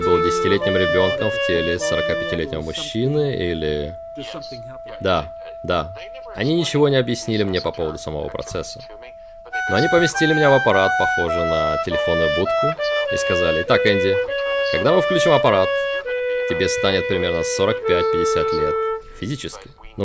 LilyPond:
\new Staff \with { instrumentName = "clarinet" } { \time 4/4 \tempo 4 = 101 a'4 d''4 cis''4 d''4 | e''1~ | e''1~ | e''1 |
fis''4 g''4 fis''4 e''4 | d''4 e''8 d''8 cis''4 b'4 | cis''4 d''4 cis''4 b'4~ | b'2 a'2 | }